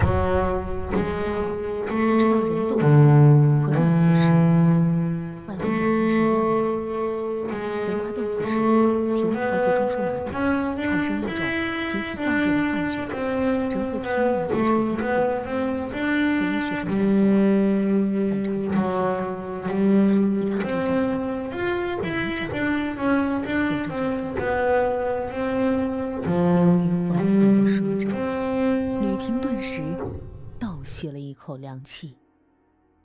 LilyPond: \new Staff \with { instrumentName = "double bass" } { \time 4/4 \tempo 4 = 64 fis4 gis4 a4 d4 | e2 a2 | gis4 a4 b4 cis'8 d'8 | e'4 d'4 c'4 b8 a8 |
b8 c'8 d'4 g2 | fis4 g4 c'4 f'8 e'8 | d'8 cis'8 d'8 c'8 b4 c'4 | f4 g4 c'2 | }